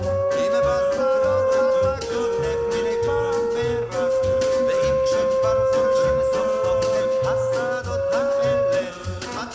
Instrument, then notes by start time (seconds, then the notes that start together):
horn
0.00 C#5
0.97 C5
1.98 A#4
3.92 C5
7.87 C#5